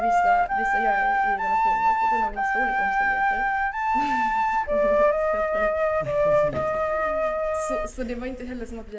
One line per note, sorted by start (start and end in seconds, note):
0.00 0.47 F5
0.48 1.37 G5
1.37 2.30 A5
2.35 3.72 G5
3.72 4.65 A5
4.67 5.11 D5
5.11 6.04 D#5
6.05 6.51 D5
6.52 7.91 D#5